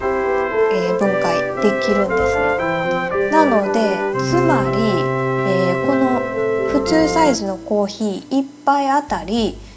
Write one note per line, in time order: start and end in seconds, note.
0.00 0.25 C4
0.00 1.03 E4
0.00 0.50 G4
0.00 1.00 C5
0.25 0.51 B3
0.50 1.02 A3
0.50 0.76 A4
0.80 1.04 C5
1.00 1.54 B3
1.00 2.06 G4
1.00 1.52 D5
1.00 1.56 D5
1.55 1.81 C4
1.55 3.35 C5
1.55 2.07 E5
1.81 2.07 B3
2.06 2.58 A3
2.06 2.32 C4
2.06 2.58 F5
2.33 2.57 D4
2.57 2.83 E3
2.57 2.83 E4
2.57 3.10 G5
2.83 3.09 F3
2.83 3.09 C4
3.10 4.13 G3
3.10 3.62 G4
3.10 3.62 D5
3.35 3.47 B4
3.47 3.60 A4
3.62 4.13 D4
3.62 6.33 G4
3.62 4.13 B4
4.13 5.80 C3
4.13 7.36 C4
4.13 4.64 C5
4.64 6.84 E5
5.80 6.06 C4
6.10 6.33 B3
6.33 6.57 A3
6.33 7.36 A4
6.57 6.83 G3
6.84 7.36 F3
6.84 7.36 F5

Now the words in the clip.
えー、分解できるんですね。なのでつまり、えー、この 普通サイズのコーヒー1杯あたり、